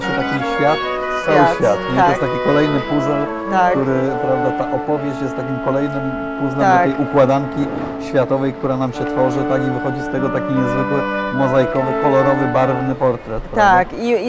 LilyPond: <<
  \new Staff \with { instrumentName = "flute" } { \time 4/4 \tempo 4 = 148 fis''4 f''4 dis''4 cis''4~ | cis''4 dis''2 e''4 | cis''4 d''8 e''8 fis''2 | e''1~ |
e''1~ | e''2 fis''2~ | fis''4 d''2. | e''2 fis''2 | }
  \new Staff \with { instrumentName = "oboe" } { \time 4/4 ais'8 b'8 cis''4. b'4. | ais'4 b'2. | a'1~ | a'1~ |
a'1~ | a'1~ | a'2 b'2~ | b'4 a'2. | }
  \new Staff \with { instrumentName = "clarinet" } { \time 4/4 cis'4. fis'4. gis'4 | fis'2. e'4~ | e'4 fis'8 cis'8 d'2 | cis'1~ |
cis'1~ | cis'2 d'2~ | d'1~ | d'4 cis'4 d'4 cis'4 | }
  \new Staff \with { instrumentName = "bassoon" } { \time 4/4 fis8 gis8 ais4 b4 e4 | fis4 b4. a8 gis4 | a8 g8 fis8 e8 d2 | a1~ |
a1~ | a2 d2~ | d4 fis4 g2~ | g8 e8 a4 d2 | }
>>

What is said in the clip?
się taki świat, cały Świat, świat. Nie? tak. To jest taki kolejny puzzle, Tak. który, prawda, ta opowieść jest takim kolejnym puzzlem Tak. do tej układanki światowej, która nam się tworzy, tak i wychodzi z tego taki niezwykły, mozaikowy, kolorowy, barwny portret. Tak, I,